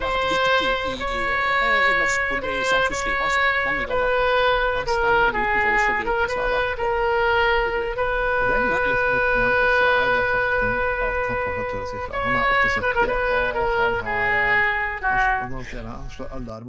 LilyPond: \new Staff \with { instrumentName = "oboe" } { \time 4/4 \tempo 4 = 124 c''2 cis''2~ | cis''4 c''4 cis''2 | b'2 ais'4 gis'4~ | gis'8 ais'8 b'4 ais'2~ |
ais'8 b'2.~ b'8~ | b'1~ | b'4 cis''4. b'16 ais'16 b'4 | ais'4 gis'2 fis'4 | }